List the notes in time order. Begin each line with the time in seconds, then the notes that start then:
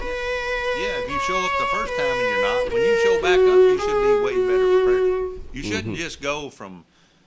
0.00 B4
1.08 C#5
1.86 B4
2.71 A#4
3.22 F#4
3.78 G#4
4.30 F#4